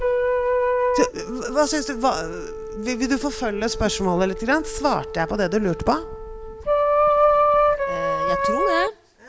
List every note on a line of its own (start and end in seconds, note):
0.00 1.08 B4
1.08 6.64 A4
6.66 7.77 D5
7.77 8.87 C#5